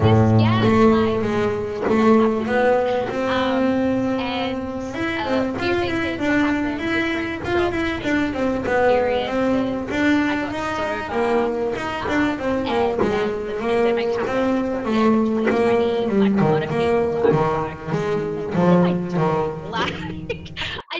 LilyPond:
\new Staff \with { instrumentName = "double bass" } { \time 4/4 \tempo 4 = 97 a,4 a4 gis4 a4 | b4 c'2. | e'8 c'8 f'8 e'8 d'4 e'4 | f'8 e'8 d'8 c'8 b4 c'4 |
d'4 dis'4 ais4 dis'8 d'8 | c'8 ais8 gis4 ais4 c'4 | a4 ais4 g8 dis8 ais4 | dis4 gis4 f4 dis4 | }